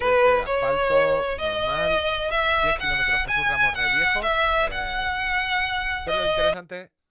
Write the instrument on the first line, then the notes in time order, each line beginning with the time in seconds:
violin
0.00 B4
0.45 C#5
1.38 D#5
2.31 E5
2.79 F#5
3.27 G#5
3.74 F#5
4.22 E5
4.71 F#5
6.07 D#5